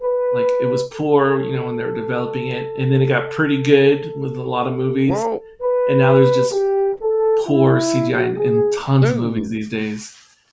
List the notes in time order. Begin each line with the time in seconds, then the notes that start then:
0.00 B4
0.91 A4
5.59 B4
6.51 G4
7.01 A4
7.46 E4
8.14 F#4
8.36 G#4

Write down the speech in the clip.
like it was poor, you know, when they were developing it, and then it got pretty good with a lot of movies, Whoa. And now there's just poor CGI in, in tons of movies these days.